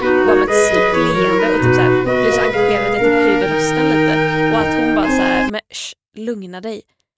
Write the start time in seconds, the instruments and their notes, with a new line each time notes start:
0.00 tuba B3, clarinet D#4, viola F#4, trumpet B4
0.24 tuba A#3, trumpet C#5
0.46 tuba G#3, clarinet G#4, viola B4, trumpet D#5
0.70 tuba F#3
0.92 tuba E3, trumpet C#5
1.13 tuba F#3, clarinet F#4, viola A#4
1.27 clarinet E4
1.38 clarinet D#4, trumpet B4
1.59 tuba B2, viola F#4
2.04 tuba B3, clarinet F#4, viola B4, trumpet D#5
2.30 tuba A#3
2.52 tuba G#3, clarinet G#4, trumpet F5
2.97 tuba A#3, clarinet D4, viola A#4
3.41 tuba D#3, trumpet G5
3.47 clarinet D#4
4.59 tuba D#4
5.03 tuba C4, viola C5, trumpet G#5